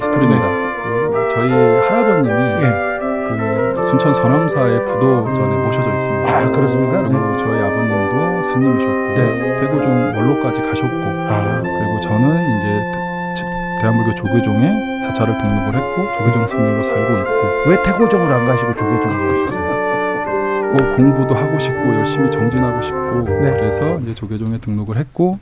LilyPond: <<
  \new Staff \with { instrumentName = "trumpet" } { \time 4/4 \tempo 4 = 80 d''4. e''8 f''4 g''8 f''8 | e''4 d''2 c''4~ | c''4. d''2 dis''8~ | dis''4 f''8 g''2 a''8~ |
a''2. g''4~ | g''4 f''4 e''4 f''4 | d''4 c''4 d''4 c''8 ais'8 | a'2. g'4 | }
  \new Staff \with { instrumentName = "horn" } { \time 4/4 a'4 ais'4 c''4 d''4~ | d''8 c''4. b'4 g'4~ | g'4. gis'4 g'4.~ | g'8 c''4 ais'4 c''4.~ |
c''1~ | c''4 gis'8 ais'8 c''2 | ais'4 a'8 g'8 a'4 g'4~ | g'2 fis'4 d'4 | }
  \new Staff \with { instrumentName = "trombone" } { \time 4/4 f'4. g'8 a'4 g'4~ | g'8 a'16 ais'16 a'4 g'8 f'8 dis'4~ | dis'4. f'8 dis'8 d'4 c'8~ | c'8 gis'4 g'2 f'8~ |
f'1 | e'4 f'4 g'4 f'4~ | f'4 fis'8 g'8 d'2 | dis'4 d'8 ais8 d'8 c'8 ais4 | }
  \new Staff \with { instrumentName = "tuba" } { \time 4/4 d'8 c'8 ais4 a4 b4 | c'4 f4 g4 c4~ | c8 c'2 b4 c'8~ | c'4 d'8 dis'4 e4 f8~ |
f2. c'4~ | c'4 cis'4 c'8 ais8 a4 | ais4 dis'4 fis4 g4 | c4 d4 d,4 g,4 | }
>>